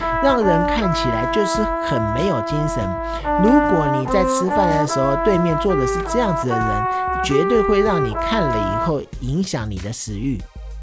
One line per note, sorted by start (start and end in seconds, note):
0.00 0.40 E4
0.41 0.80 D4
0.80 3.23 E4
3.23 4.04 D4
4.06 4.47 C4
4.48 4.88 D4
4.88 5.68 E4
5.68 6.06 G4
6.06 6.46 E4
6.49 7.30 F#4
7.30 8.11 G4
8.13 8.90 E4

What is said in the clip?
让人看起来就是很没有精神。如果你在吃饭的时候，而对面坐的是这样子的人，绝对会让你看了以后影响你的食欲。